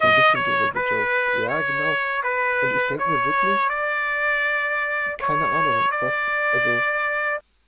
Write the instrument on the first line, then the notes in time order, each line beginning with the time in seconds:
trumpet
0.00 D#5
0.35 C#5
0.74 B4
1.48 C#5
2.23 B4
2.98 C#5
3.69 D5
5.20 C#5
5.91 D5